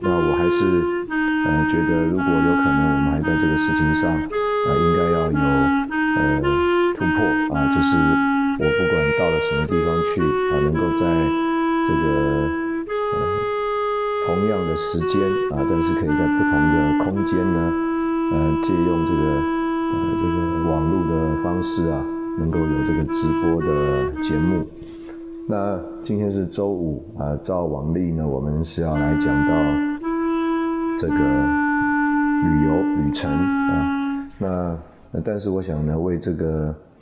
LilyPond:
\new Staff \with { instrumentName = "clarinet" } { \time 4/4 \tempo 4 = 56 f'4 dis'4 cis'4 dis'4 | gis'4 cis'8 dis'8 f'8 dis'8 cis'4 | ais'4 gis'8 fis'8 e'2 | gis'2 fis'8 e'8 d'4 |
e'1~ | e'4 dis'8 e'8 fis'8 dis'8 e'4~ | e'2. d'4 | e'4 d'2 cis'4 | }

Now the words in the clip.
那我还是呃觉得，如果有可能，我们还在这个事情上啊，应该要有。呃，突破啊，就是我不管到了什么地方去啊，能够在这个呃同样的时间啊，但是可以在不同的空间呢，呃，借用这个呃这个网络的方式啊，能够有这个直播的节目。那今天是周五啊，照往例呢，我们是要来讲到这个旅游旅程啊，那。但是我想呢，为这个